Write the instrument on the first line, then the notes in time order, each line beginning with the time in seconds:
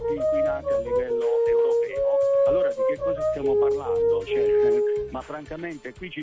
horn
0.00 A#4
0.17 D#5
0.63 C#5
0.84 B4
1.07 A#4
1.90 C#5
2.76 C5
2.98 C#5
3.16 D#5
3.40 G#4
3.85 A#4
4.27 G#4